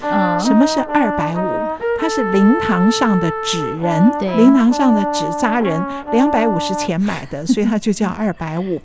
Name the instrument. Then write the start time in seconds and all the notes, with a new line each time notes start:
trombone
0.02 D4
0.44 D#4
0.88 D4
1.35 D#4
1.80 A#4
1.99 A4
3.81 D4
4.27 E4
4.69 D4
5.63 C#4
6.05 D4